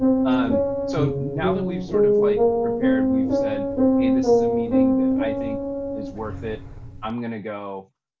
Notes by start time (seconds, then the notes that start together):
0.00 C4
0.49 C#4
0.96 C#3
1.42 F#3
1.92 G#3
2.37 A#3
2.81 C4
3.29 C#4
3.77 C4
4.23 A#3
4.71 C4
5.17 C#4